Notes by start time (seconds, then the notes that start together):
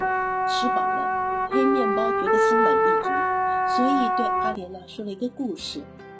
0.00 F#4
1.51 G4
2.26 A4
3.03 F#4